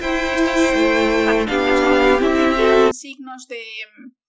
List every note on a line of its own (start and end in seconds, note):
0.00 0.73 E4
0.00 1.46 E4
0.00 1.47 C5
0.00 1.47 G5
0.74 1.47 A3
1.46 2.20 B3
1.46 2.19 D4
1.46 2.57 G4
1.46 2.20 F5
2.20 2.91 C4
2.20 2.55 E4
2.20 2.91 E5
2.55 2.91 F#4
2.55 2.91 A4